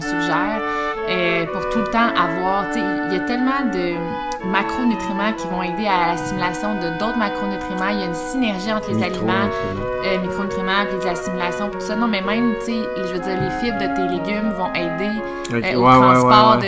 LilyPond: <<
  \new Staff \with { instrumentName = "flute" } { \time 4/4 \tempo 4 = 123 fis''2 e''4 d''4 | e''4 fis''2. | gis''4 a''2 gis''4 | fis''1~ |
fis''2 dis''4 e''4 | dis''4 cis''4 dis''2 | cis''2 dis''4 fis''4 | f''4 dis''2 cis''4 | }
  \new Staff \with { instrumentName = "oboe" } { \time 4/4 a'4 d''4 cis''4 b'4 | a'1 | b'4 cis''4 dis''8 a'8 b'4~ | b'1~ |
b'2. cis''4 | b'4 ais'8 cis''4 b'16 ais'16 b'4 | ais'4 cis''4 b'4 gis'4~ | gis'4 ais'4 gis'2 | }
  \new Staff \with { instrumentName = "clarinet" } { \time 4/4 d'4 a'4. g'8 fis'4 | e'4 d'2.~ | d'4 e'2. | dis'1~ |
dis'2 gis'4 fis'4~ | fis'1~ | fis'2. dis'4 | cis'4. c'16 ais16 c'4 f'4 | }
  \new Staff \with { instrumentName = "bassoon" } { \time 4/4 d'2 a4 b4 | cis'4 d'2 cis'4 | b4 a4 fis4 e4 | b1~ |
b2. ais4 | b4 fis8 ais8 b4 b,4 | fis4 ais4 b4 c'4 | cis'4 fis4 gis4 cis4 | }
>>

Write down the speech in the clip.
suggère euh, pour tout le temps avoir, tu sais, il y a tellement de macronutriments qui vont aider à l'assimilation de d'autres macronutriments. Il y a une synergie entre les aliments, Micronutriments. euh, micronutriments, puis de l'assimilation, puis tout ça. Non, mais même, tu sais, je veux dire, les fibres de tes légumes vont aider Ok, euh, au ouais, transport ouais, ouais.